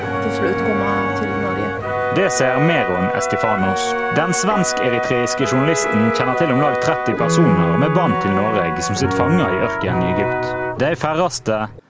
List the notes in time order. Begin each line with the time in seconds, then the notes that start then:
0.00 A#3 C#4 C#5 F#5
1.80 B3 F#4 B4 D#5
3.17 E5
3.57 A#3 C#5 F#5
4.51 B3 B4 D#5
5.39 G#3 G#4 E5
5.86 A#3
6.28 B3 F#4 D#5
7.16 E3 G#4 C#5
8.07 F#3 F#4
8.98 F#2 A#4
9.43 E4
9.86 B2 D#4 F#4 B4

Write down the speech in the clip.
til slutt komme til Norge. Det ser Meron Estifanos. Den svensk-eritreiske journalisten kjenner til om lag 30 personer med bånd til Norge som sitter fanga i ørkenen i Egypt. De færreste,